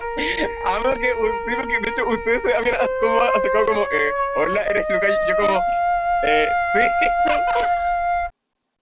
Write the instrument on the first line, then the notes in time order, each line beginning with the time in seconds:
flute
0.00 A#4
2.77 C5
3.67 C#5
4.63 D#5
5.52 F5